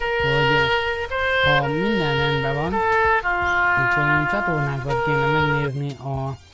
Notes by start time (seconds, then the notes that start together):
0.00 A#4
1.10 C5
1.62 A#4
2.71 A4
3.22 F4
4.88 A#4